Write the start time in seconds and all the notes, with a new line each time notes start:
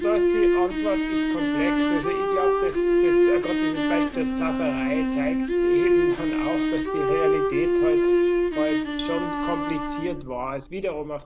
0.00 F4
0.70 D#4
1.37 D4
2.02 G4
2.74 F4
3.43 D#4
3.75 D4
4.13 C4
5.48 F4
6.17 D#4
6.85 G4
7.51 F4
8.51 D#4
8.85 D4